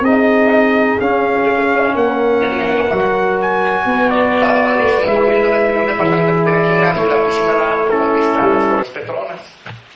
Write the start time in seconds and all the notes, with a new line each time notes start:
0.00 C4 D#4 G#4 D#5
1.00 C#4 F5
1.94 A#3 A#4 F#5
2.91 F#3 F#4
3.41 G#5
3.85 B3 B4
4.10 D5
4.80 A3
5.03 G#3 E4 E5
5.97 E3 G#4
6.45 D5
6.93 A3 A4 C#5
7.88 C#4 E4 A4
8.41 G3